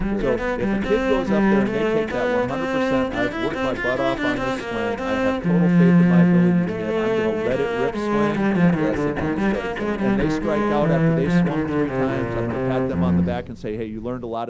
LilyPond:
\new Staff \with { instrumentName = "cello" } { \time 4/4 \tempo 4 = 144 g8 a8 b8 g8 c'4 g4 | a4 b4 c'4. d'8 | e'8 c'8 f'8 e'8 d'8 c'8 ais4 | c'4 f2. |
a2 ais4 gis4 | g8 f8 dis8 d8 dis8 g8 ais8 gis8 | g8 dis8 gis4 e4 f8 dis8 | d8 c8 ais,4 c4 f,4 | }